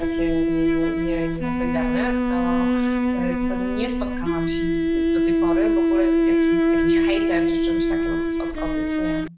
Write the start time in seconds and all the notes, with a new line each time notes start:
0.00 E4
1.40 B3
4.25 E4
8.55 D#4